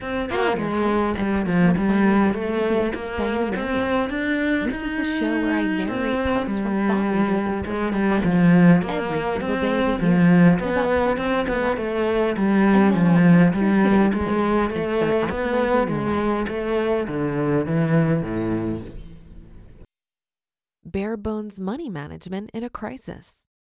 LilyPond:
\new Staff \with { instrumentName = "cello" } { \time 4/4 \tempo 4 = 102 c'8 ais8 gis4 g8 f8 g4 | a4 ais4 c'4 d'4 | dis'2 c'4 g4~ | g4 gis8 g8 f4 ais4 |
c'4 f4 b4 c'8 b8 | a4 g4 f4 g4 | gis4 a4 b4 gis4 | a4 d4 e4 a,4 | }